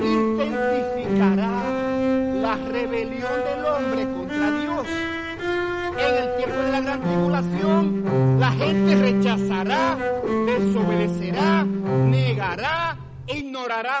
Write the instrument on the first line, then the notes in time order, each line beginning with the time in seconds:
double bass
0.00 A3
0.50 B3
1.06 G3
1.59 C4
3.20 B3
3.74 C4
4.29 D4
4.84 E4
5.38 F4
5.93 B3
6.49 C4
7.02 F3
7.56 G3
8.07 C3
8.63 G3
9.71 C4
9.96 B3
10.27 A3
10.54 G3
10.81 F3
11.34 G3
11.87 C3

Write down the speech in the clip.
intensificará la rebelión del hombre contra Dios. En el tiempo de la gran tribulación, la gente rechazará, desobedecerá, negará, e ignorará